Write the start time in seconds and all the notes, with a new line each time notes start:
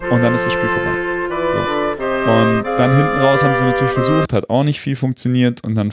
0.00 F3 F4 A4 C5
1.28 E3 B4 D5
1.64 D3
1.96 C3 G4 C5 D#5
2.62 C4 G#4 D5 F5
3.31 B3 G4
3.94 C4 C5 D#5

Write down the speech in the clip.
Und dann ist das Spiel vorbei. So. Und dann hinten raus haben sie natürlich versucht, hat auch nicht viel funktioniert und dann